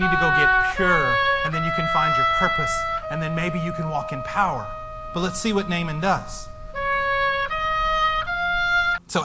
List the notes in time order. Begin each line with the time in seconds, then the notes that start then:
0.00 F#4
0.75 C#5
1.51 E5
3.01 D#5
6.73 C#5
7.49 D#5
8.26 F5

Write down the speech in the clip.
need to go get pure, and then you can find your purpose, and then maybe you can walk in power. But let's see what Naaman does. So